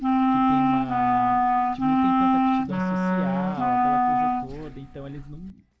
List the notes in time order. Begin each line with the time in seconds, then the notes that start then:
0.00 C4
0.86 B3
1.77 C4
2.66 F#3
3.57 B3